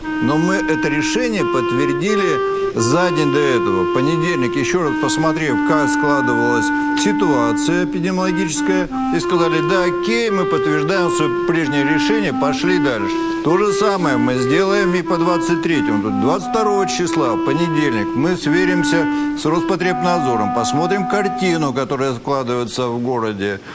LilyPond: \new Staff \with { instrumentName = "clarinet" } { \time 4/4 \tempo 4 = 88 dis'2 f'4 g'4 | f'2. dis'4 | d'1 | dis'8 d'8 c'8 f'4. g'4 |
f'4 d'4 c'8 d'8 e'8. f'16 | g'8 d'8 g'8 f'8 e'4 d'8 c'8 | b4 e'2 d'4~ | d'8 e'8 b2. | }